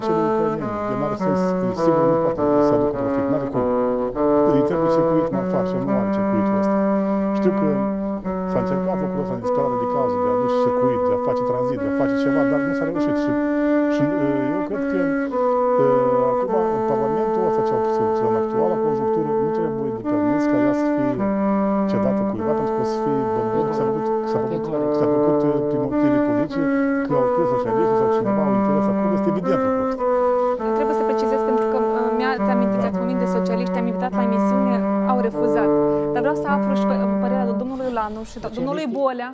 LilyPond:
\new Staff \with { instrumentName = "bassoon" } { \time 4/4 \tempo 4 = 51 a8 gis8 fis8 e8 d8 cis8 b,8 d8 | e8 fis8 g2 fis4 | b2 cis'4 d'4~ | d'8 cis'8 b4 a2~ |
a4 d'4 g4 a4~ | a4 d4 d'8 cis'8 b8 a8 | g4 c'8 b8 a4. g8 | fis4 g4 d4 g4 | }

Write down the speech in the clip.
celei ucrainene. El nu are sens, sigur nu poate să aducă profit, nu are cum. Îi trebuie circuit marfar și el nu are circuitul ăsta. Știu că s-a încercat lucrul ăsta în disperare de cauză, de a aduce circuit, de a face tranzit, de a face ceva, dar nu s-a reușit. Și, și uh, eu cred că uh, acum Parlamentul ăsta, cel puțin, în actuala conjunctură, nu trebuie de permis ca ea să fie cedată cuiva, pentru că o să fie bănuită că s-a făcut, că s-a făcut, Categoric. că s-a făcut uh, pe motive politice, că au că socialiștii sau cineva au interes acolo, este evident lucrul ăsta. Dar trebuie să precizez pentru că uh, mi-ați amintit, Da. ați vorbit de socialiști, am invitat la emisiune, au refuzat. Dar vreau să aflu și pă- părerea domnului Lanu și Deci domnului Socialiștii Bolea.